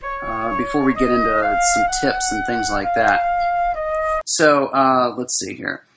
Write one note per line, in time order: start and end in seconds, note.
0.02 0.95 C#5
0.95 1.42 D#5
1.42 1.87 F5
1.87 2.81 F#5
2.83 3.75 F5
3.75 4.21 D#5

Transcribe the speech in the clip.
uh, before we get into some tips and things like that. So uh, let's see here.